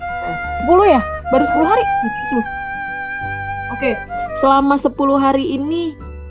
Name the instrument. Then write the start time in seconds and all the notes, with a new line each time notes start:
flute
0.00 F5
0.79 D#5
1.24 F5
1.62 G5
2.03 G#5
2.44 G5
4.08 F5
4.27 D#5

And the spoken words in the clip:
10 ya? Baru 10 hari? 10. Oke. Okay. Selama 10 hari ini